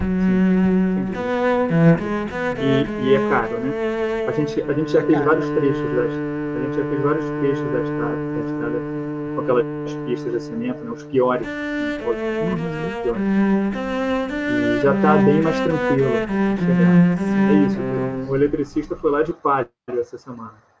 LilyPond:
\new Staff \with { instrumentName = "cello" } { \time 4/4 \tempo 4 = 105 fis2 b4 e8 gis8 | b8 a8 gis4 a2 | d1~ | d1~ |
d1 | d'4 a4 ais4 g4 | c'4 d'4 g4 c'8 b8 | a8 g8 f4 g4 c4 | }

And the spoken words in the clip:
Sim, sem dúvida, cara. Sem dúvida. Ah. E, e é caro, né? A gente, a gente já É fez caro. vários trechos das, a gente já fez vários trechos da estrada, da estrada com aquelas pistas de cimento, né? Os piores, né? Óbvio, a gente Uhum. começa pelos piores. E já está bem mais tranquilo de chegar. Sim. É isso. O eletricista foi lá de palio essa semana.